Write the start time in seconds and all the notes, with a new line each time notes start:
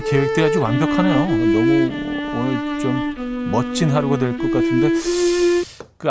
0.00 A4
0.66 D4
1.27 E4
1.89 D4
3.16 B3
4.39 E4
5.04 F4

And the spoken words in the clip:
계획들이 아주 완벽하네요. 너무 오늘 좀 멋진 하루가 될것 같은데 그